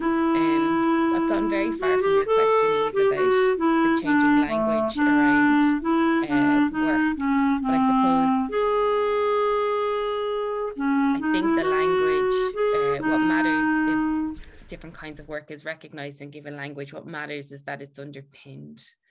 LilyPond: \new Staff \with { instrumentName = "clarinet" } { \time 4/4 \tempo 4 = 134 e'1 | fis'8 g'8 a'4. g'8 fis'4 | e'4 d'4 a4 d'4~ | d'4 e'4 d'4 dis'4 |
cis'4 c'2 gis'4~ | gis'1 | cis'4 dis'8 e'8 fis'2 | gis'4 dis'2. | }